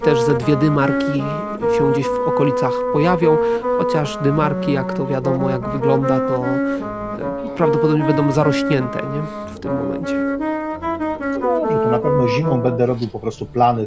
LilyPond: \new Staff \with { instrumentName = "bassoon" } { \time 4/4 \tempo 4 = 150 ais4 gis4 cis'4 gis4 | ais4 b2. | ais4 b4 gis4 fis4~ | fis4 f8 fis8 gis8 ais8 c'4 |
cis'4 gis4 cis4 ais4 | dis'4 cis'4 gis2 | cis4 cis'4 dis'4 e'8 dis'8 | cis'8 b8 a4 b4 e4 | }